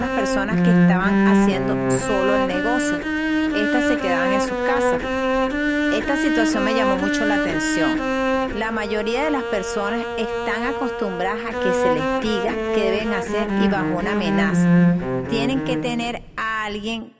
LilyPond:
\new Staff \with { instrumentName = "cello" } { \time 4/4 \tempo 4 = 120 c'4 f4 g4 c4 | c'4 d'4 dis'4 d'4 | c'4 b4 c'4 d'4 | dis'4 c'4 d'4 dis'4 |
c'4 ais2.~ | ais2. b4 | c'8 ais8 a4 ais8 gis8 g8 dis8 | gis8 g8 f4 c8 cis8 dis4 | }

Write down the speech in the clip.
las personas que estaban haciendo solo el negocio. Estas se quedaban en sus casas. Esta situación me llamó mucho la atención. La mayoría de las personas están acostumbradas a que se les diga qué deben hacer y bajo una amenaza. Tienen que tener a alguien